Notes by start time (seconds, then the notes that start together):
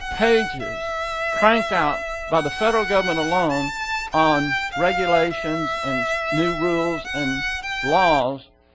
0.00 F#5
0.59 E5
2.34 F#5
3.49 A5
4.12 G5
4.71 F5
5.30 E5
7.03 F#5
7.62 G5